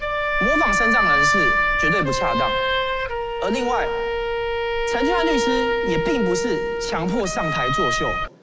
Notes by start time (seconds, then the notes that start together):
0.00 D5
2.05 C5
3.08 A#4
7.24 D#5